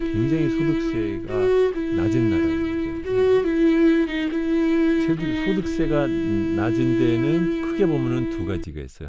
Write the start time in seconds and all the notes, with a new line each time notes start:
0.00 E4
1.28 F#4
1.74 E4
3.05 F#4
3.44 E4
4.07 D#4
4.31 E4
5.18 D#4
5.62 E4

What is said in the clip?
굉장히 소득세가 낮은 나라인 거죠. 네. 소득, 소득세가 낮은 데는 크게 보면은 두 가지가 있어요.